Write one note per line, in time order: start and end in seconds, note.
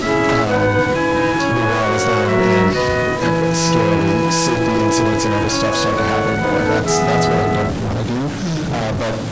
0.00 0.45 C#4
0.00 0.48 E4
0.00 0.47 G#4
0.00 0.45 E5
0.45 0.91 B3
0.45 0.93 D#4
0.45 1.36 B4
0.45 0.94 F#5
0.93 1.13 E4
0.93 1.83 E4
0.93 1.82 G#5
1.13 1.36 D#4
1.36 1.59 C#4
1.36 2.27 C#5
1.63 1.85 B3
1.82 2.27 A#3
1.82 3.18 F#4
1.82 2.27 F#5
2.27 2.73 F#3
2.27 2.73 A#4
2.27 2.73 E5
2.73 3.19 B3
2.73 5.45 B4
2.73 3.18 D#5
3.18 4.55 E3
3.18 6.36 E4
3.18 5.93 G#5
4.55 5.23 E4
5.25 5.47 D#4
5.46 5.69 C#4
5.46 6.37 C#5
5.69 5.92 B3
5.93 6.38 A3
5.93 6.84 F#5
6.37 6.83 B3
6.37 6.83 D#4
6.37 6.60 B4
6.62 6.82 A4
6.82 7.74 E3
6.82 7.76 B3
6.82 7.72 G#4
6.82 7.75 E5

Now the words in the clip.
Um, morale is down and scarily safety incidents and other stuff start to happen more. That's, that's what I don't want to do. Uh, But